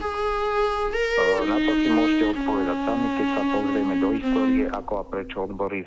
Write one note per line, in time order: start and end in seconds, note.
0.00 0.93 G#4
0.93 1.39 A#4
1.39 2.32 D#4
2.35 4.21 C#4
4.21 4.67 C4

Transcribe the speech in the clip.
E, na to si môžete odpovedať sami, keď sa pozrieme do histórie, ako a prečo odbory